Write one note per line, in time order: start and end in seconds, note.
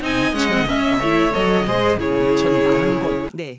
0.00 0.32 C4
0.00 0.34 D#4
0.00 0.99 D#5
0.00 0.34 G#5
0.32 0.65 G#3
0.32 0.49 C#4
0.32 0.67 F#5
0.49 0.65 C4
0.66 0.99 C#4
0.66 1.33 E5
0.99 1.34 A3
0.99 1.32 E4
0.99 1.65 C#5
1.32 1.66 F#3
1.32 1.65 A4
1.32 1.99 D#5
1.66 1.97 G#3
1.66 1.98 G#4
1.66 1.99 C5
1.97 3.29 C#3
1.97 3.29 E4
1.97 3.29 G#4
1.97 3.29 C#5